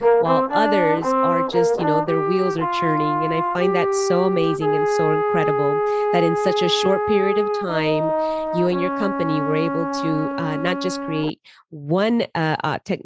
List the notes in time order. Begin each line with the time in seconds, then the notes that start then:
0.00 A#3
0.25 C4
0.49 D4
1.02 C4
1.51 A#3
1.81 D4
2.07 G4
2.60 F4
3.58 G4
4.60 G#4
7.67 D#4
8.70 C#4